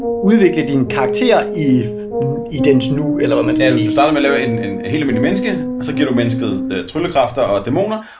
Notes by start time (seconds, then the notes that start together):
0.00 A#3
0.85 G#3
2.10 A#3
2.57 C4
2.98 D4
3.41 D#4
4.24 A#3
5.11 B3
5.93 C4